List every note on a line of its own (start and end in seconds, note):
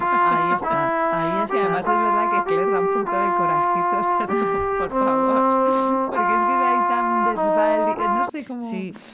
0.00 0.60 F4
0.63 1.49 E4
1.49 1.80 G4
1.85 2.46 F4
2.46 3.06 G4
3.06 4.27 F4
4.27 4.89 G4
4.89 6.12 C4
6.15 7.35 F4
7.35 7.96 D#4
7.98 8.28 F4